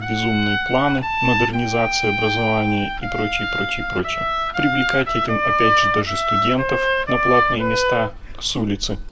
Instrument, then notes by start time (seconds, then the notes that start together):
oboe
0.00 F#5
1.01 A5
1.52 G5
3.02 F5
4.03 E5
4.53 F5
5.05 E5
5.28 D5
6.06 E5
6.58 C5
7.06 D5
7.59 B4